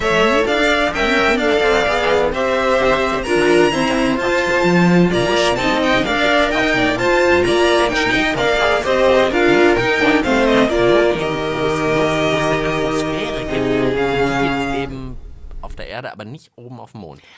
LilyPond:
<<
  \new Staff \with { instrumentName = "violin" } { \time 4/4 \tempo 4 = 129 e''4 f''4 g''4 f''4~ | f''4 e''2 ais''4~ | ais''4 a''2 ais''4 | a''8 g''8 f''4 g''4 a''4 |
ais''4 g''4 f''4 dis''4 | f''4 g''4 f''8 dis''8 d''4 | dis''1~ | dis''2 f''2 | }
  \new Staff \with { instrumentName = "violin" } { \time 4/4 cis''4 d''4 e''4 d''4~ | d''4 c''2 ais'4 | c''2. d''4 | dis''4 d''4 dis''8 d''8 c''4 |
d''4 ais'8 dis''8 d''4 c''4 | ais'2 c''4 ais'4~ | ais'1~ | ais'4 gis'2. | }
  \new Staff \with { instrumentName = "viola" } { \time 4/4 a'2 ais'4 a'4 | gis'4 g'2 f'4 | c'4 f'2. | dis'4 ais'2 f'4~ |
f'4 dis'4 ais'8 gis'8 g'4 | f'4 dis'8 d'8 c'4 f'4 | g'1~ | g'4 dis'4 cis'2 | }
  \new Staff \with { instrumentName = "cello" } { \time 4/4 a4 d'4 cis'4 d'8 c'8 | b4 c'2 d'4 | e'4 f'4 f4 ais4 | c'4 d'4 dis'4 f'4 |
ais4 dis'4 ais4 c'4 | d'4 dis'4 a4 ais4 | dis1~ | dis4 c4 cis2 | }
>>